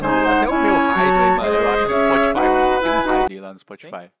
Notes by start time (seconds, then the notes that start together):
0.00 G#3 D#4 C5 G#5
0.23 F#5
0.46 C#4 E4 C#5 G#5
0.93 F#3 F#4 A5
1.39 G#3 G#4 C5 D#5
1.87 C#4 C#5 E5
2.33 D#4 F#4 B4 F#5
2.80 E4 G#5
3.04 D#4 F#4 F#5